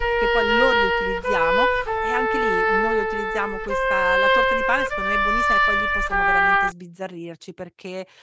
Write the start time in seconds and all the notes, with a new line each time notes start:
0.00 A#4
1.23 B4
1.86 A4
3.68 C5
4.90 D5
6.09 G4